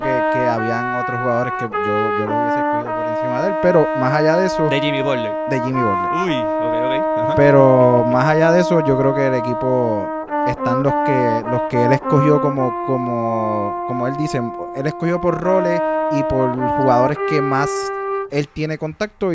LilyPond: \new Staff \with { instrumentName = "trombone" } { \time 4/4 \tempo 4 = 105 dis'4 fis'2 gis'4 | d'4 dis'2.~ | dis'2 f'4 dis'4~ | dis'1~ |
dis'2 d'8 c'8 d'4 | dis'8 d'8 c'4 f'2~ | f'2. dis'4~ | dis'4 d'4 g'2 | }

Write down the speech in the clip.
que, que habían otros jugadores que yo, yo los hubiese escogido por encima de él. Pero más allá de eso, De Jimmy Butler. de Jimmy Butler. Uy, ok, ok. Ajá. Pero más allá de eso, yo creo que el equipo están los que los que él escogió como como como él dice, él escogió por roles y por jugadores que más él tiene contacto